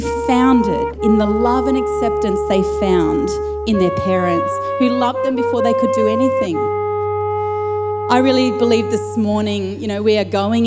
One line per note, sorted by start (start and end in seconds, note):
0.00 0.92 A#4
0.95 3.70 G#4
3.70 5.09 C#5
5.12 5.32 C5
5.32 5.56 A#4
5.56 6.48 C5
6.49 9.26 G#4